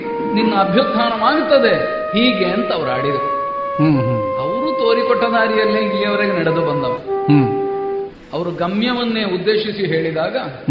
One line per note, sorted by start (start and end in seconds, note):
0.00 0.56 A#4
0.56 1.12 D5
1.14 2.79 D#5
2.79 3.91 C#5
3.93 6.44 C5
6.44 7.00 B4
7.02 8.14 G4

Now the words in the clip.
ನಿನ್ನ ಅಭ್ಯುತ್ಥಾನವಾಗುತ್ತದೆ. ಹೀಗೆ ಅಂತ ಅವರು ಆಡಿದರು. ಅವರು ತೋರಿಕೊಟ್ಟ ದಾರಿಯಲ್ಲೇ ಇಲ್ಲಿಯವರೆಗೆ ನಡೆದು ಬಂದವ. ಅವರು ಗಮ್ಯವನ್ನೇ ಉದ್ದೇಶಿಸಿ ಹೇಳಿದಾಗ